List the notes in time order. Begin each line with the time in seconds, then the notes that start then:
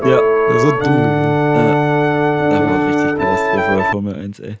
0.00 A3 E4 A4 C#5
0.78 D3 D4 F#5
2.38 D4
3.17 C#4 E4 A5
3.57 G5
3.78 A5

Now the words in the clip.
ja, Das ist so dumm gewesen. äh, da war richtig Katastrophe bei Formel 1, ey.